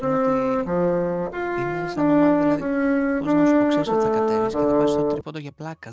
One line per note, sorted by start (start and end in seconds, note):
0.00 0.65 C4
0.65 1.30 F3
1.31 1.95 F4
1.95 2.58 D4
2.58 3.23 C#4
3.24 3.85 D4
3.85 4.50 A3
4.52 5.16 D3